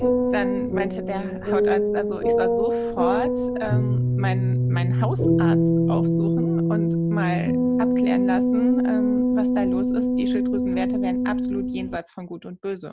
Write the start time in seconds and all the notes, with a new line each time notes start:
0.00 B3
0.70 F#3
1.45 G#3
2.23 A#3
2.97 B3
3.69 B2
5.21 E3
7.45 B3